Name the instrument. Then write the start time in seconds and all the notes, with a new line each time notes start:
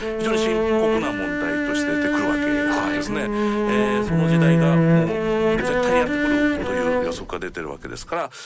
cello
0.00 A3
1.01 D4
3.06 G#3
4.08 E3
5.08 A3
5.61 B3
6.06 D4
6.62 B3